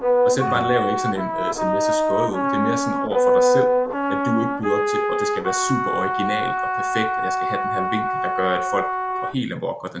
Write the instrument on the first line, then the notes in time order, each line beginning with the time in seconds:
trombone
0.00 B3
0.38 F#4
1.16 E4
1.55 D#4
2.32 C#4
3.11 B3
3.92 C#4
4.62 G#4
5.44 F#4